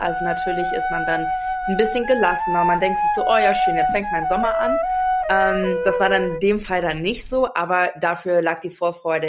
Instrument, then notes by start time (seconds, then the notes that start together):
flute
0.00 F#5
2.02 G#5
2.38 A5
2.79 G#5
3.16 F#5
4.02 G#5
4.22 F#5
4.42 E5
4.82 F#5
5.23 D#5
5.63 B4